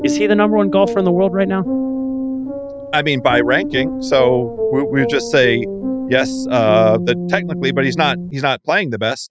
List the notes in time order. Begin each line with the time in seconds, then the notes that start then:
0.00 D4
0.81 A#3
1.64 C4
2.45 C#4
3.29 D4
3.73 C4
4.16 A#3
4.56 A3
4.98 A#3
5.41 G3
5.81 C4
6.65 F3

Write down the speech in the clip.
Is he the number one golfer in the world right now? I mean, by ranking. So we, we just say yes, uh, that technically, but he's not. He's not playing the best.